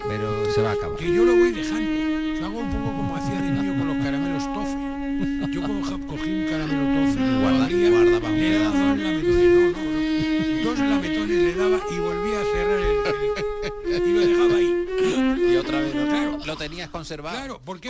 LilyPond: \new Staff \with { instrumentName = "viola" } { \time 4/4 \tempo 4 = 117 gis'2 f'4 dis'4~ | dis'4 cis'2.~ | cis'1 | dis'4 cis'4 c'4 f'4 |
dis'4 cis'8 dis'8 f'4 dis'4~ | dis'4 cis'8 dis'8 f'8 fis'8 gis'4~ | gis'2. f'4~ | f'4 fis'8 c'8 f'8 dis'8 d'4 | }